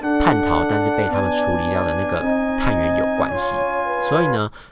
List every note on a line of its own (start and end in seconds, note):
0.00 1.09 D4
0.00 2.20 D4
0.00 1.11 A4
0.00 1.12 F#5
1.09 2.18 B3
1.09 2.20 D5
1.09 4.37 G#5
2.20 3.30 C4
2.20 3.30 D#4
2.20 3.28 D#5
3.28 4.37 C#4
3.28 4.37 F4
3.28 3.83 C#5
3.85 4.37 B4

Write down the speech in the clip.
叛逃，但是被他们处理掉的那个探员有关系，所以呢，